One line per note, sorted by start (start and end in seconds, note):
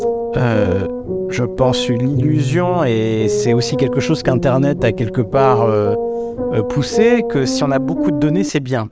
0.00 0.51 A#3
0.51 1.05 B3
1.07 1.58 F#3
1.58 2.11 B3
2.14 2.64 B2
2.64 3.17 F#3
3.19 3.44 G#3
3.44 3.70 A#3
3.70 4.23 B3
4.24 4.77 F3
4.78 5.31 F#3
5.32 5.83 G#3
5.83 6.36 A#3
6.37 6.90 B3
6.91 7.43 A#3
7.43 7.95 C4
7.95 8.48 D4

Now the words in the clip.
je pense, une illusion et c'est aussi quelque chose qu'Internet a quelque part euh, euh, poussé, que si on a beaucoup de données, c'est bien.